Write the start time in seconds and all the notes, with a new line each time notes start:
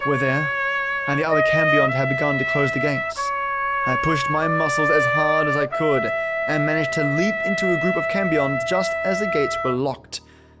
0.00 C#5
1.28 D#5
1.88 E5
3.16 C#5
4.41 D5
5.71 E5